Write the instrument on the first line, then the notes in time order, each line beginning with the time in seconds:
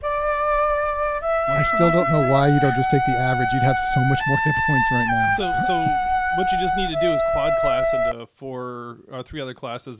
flute
0.01 D5
1.21 E5
2.41 F#5
4.19 A5
5.08 G5
5.39 F#5
6.92 E5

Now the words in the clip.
I still don't know why you don't just take the average. You'd have so much more hit points right now. so so what you just need to do is quad class into four or three other classes